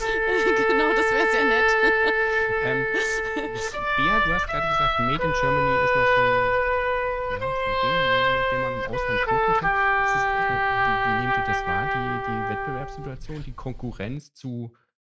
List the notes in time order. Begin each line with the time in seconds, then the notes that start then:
0.00 A4
3.72 D5
4.47 E5
5.19 B4
7.40 C5
8.92 B4
9.26 A4
9.62 G4